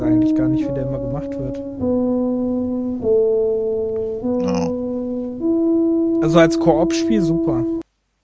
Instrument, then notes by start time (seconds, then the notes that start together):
tuba
0.00 D#4
0.59 C#4
1.80 B3
3.02 A3
4.22 B3
5.40 E4